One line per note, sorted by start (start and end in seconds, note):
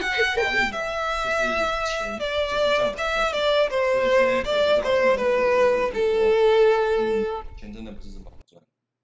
0.00 0.37 F#5
0.37 0.72 G5
0.72 2.19 E5
2.19 2.93 D5
2.97 3.32 E5
3.32 3.69 D5
3.70 4.44 C5
4.44 4.81 D5
4.84 5.17 C5
5.17 5.91 B4
5.94 7.42 A4